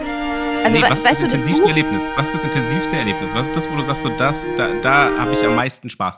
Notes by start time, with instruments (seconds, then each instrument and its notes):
0.00 cello A#3, viola D4, violin A#4 F5
0.82 cello D#4, viola D#4, violin G5
2.44 cello D#3
4.43 viola F4
4.83 cello D#4, viola G4
5.20 viola G#4, violin C5 F5